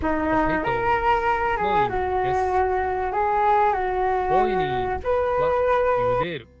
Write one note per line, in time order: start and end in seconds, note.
0.02 0.63 D#4
0.63 1.56 A#4
1.56 1.88 G#4
1.88 3.12 F#4
3.12 3.73 G#4
3.73 4.98 F#4
5.03 6.23 B4